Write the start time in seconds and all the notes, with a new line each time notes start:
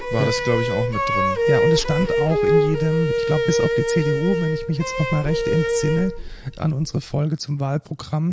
0.00 B4
0.92 C#5
1.36 A#4
1.84 B4
2.07 A#4
2.29 G#4
2.74 A#4
4.79 C5
5.27 A#4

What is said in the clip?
War ja. das, glaube ich, auch mit drin. Ja, und es stand auch in jedem, ich glaube, bis auf die CDU, wenn ich mich jetzt nochmal recht entsinne, an unsere Folge zum Wahlprogramm.